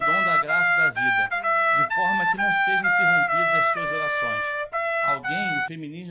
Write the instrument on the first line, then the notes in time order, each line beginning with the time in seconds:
trumpet
0.00 E5
0.47 F5
0.95 G5
1.30 F5
1.43 E5
1.89 A5
2.37 G5
2.83 F5
3.28 E5
3.74 D5
4.72 E5
5.23 F#5